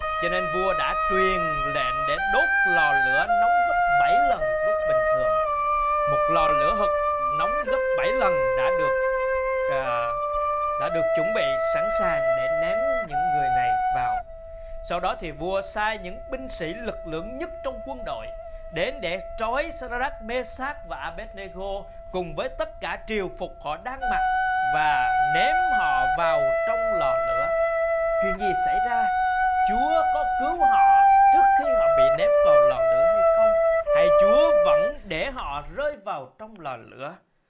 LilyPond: \new Staff \with { instrumentName = "flute" } { \time 4/4 \tempo 4 = 55 dis''2 g''4 f''4 | dis''4 d''2 c''4~ | c''4 d''4 e''2 | fis''4 e''2.~ |
e''1~ | e''2 fis''2 | e''2 fis''2 | g''4 e''8 d''8 e''4 d''4 | }